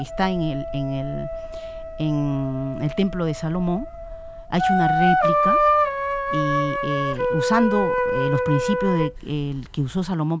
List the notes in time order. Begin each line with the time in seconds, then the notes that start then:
0.00 E5
4.57 F#5
5.21 D5
5.84 C#5
7.17 B4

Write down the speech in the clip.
está en el, en el, en el templo de Salomón. Ha hecho una réplica y eh, usando eh, los principios de, el que usó Salomón